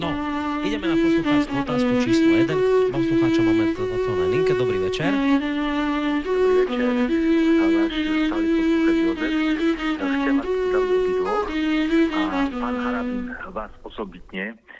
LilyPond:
\new Staff \with { instrumentName = "viola" } { \time 4/4 \tempo 4 = 144 d'2 e'4 d'8 cis'8 | b4 e'4 fis'4 e'4~ | e'4 fis'2. | cis'4 d'2 fis'4 |
b4 e'2 dis'4 | e'2 dis'4 e'8 dis'8 | cis'4 fis'2 gis'8 dis'8~ | dis'8 e'8 dis'8 cis'8 b2 | }